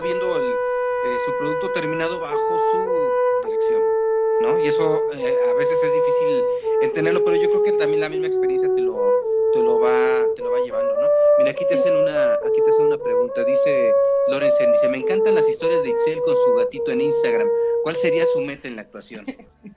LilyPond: \new Staff \with { instrumentName = "horn" } { \time 4/4 \tempo 4 = 104 b'1 | a'4 b'4 a'2~ | a'4 b'2~ b'8 a'8 | gis'2 fis'4. b'8 |
a'2 b'8 cis''8 d''4 | cis''4 d''8 a'4 b'8 cis''4~ | cis''4 d''4 a'4 b'8 ais'8 | b'4 ais'2 b'4 | }